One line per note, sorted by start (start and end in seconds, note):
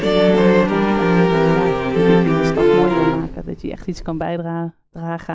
0.00 0.67 F#3
0.00 1.28 D4
0.00 0.65 A4
0.00 0.33 D5
0.36 0.67 C5
0.67 0.99 G3
0.67 2.56 G4
0.67 1.93 A#4
1.00 1.30 F3
1.30 1.62 E3
1.30 2.58 C4
1.63 1.94 C3
1.93 2.26 F3
1.93 2.25 A4
2.27 2.58 E3
2.27 2.55 G4
2.55 2.90 D3
2.55 3.20 F4
2.55 2.90 F4
2.55 2.87 A4
2.89 3.22 C3
2.89 3.22 E4
2.89 3.21 A#4